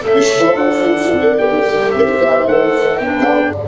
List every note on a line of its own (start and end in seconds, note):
0.00 0.55 A3
0.00 1.35 A4
0.00 0.56 C#5
0.00 0.56 E5
0.55 1.09 D4
0.55 1.91 D5
0.55 1.37 F#5
1.12 1.39 C4
1.37 1.66 B3
1.37 2.47 G4
1.37 1.91 G5
1.66 1.93 G3
1.91 2.18 C4
1.91 2.99 C5
1.91 2.45 E5
2.18 2.45 B3
2.47 2.99 A3
2.47 3.01 A4
2.47 2.98 F#5
2.98 3.53 B3
2.98 3.53 D4
2.98 3.53 B4
2.98 3.52 G5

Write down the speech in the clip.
išplauks jūsų vėlės ir ką jos gal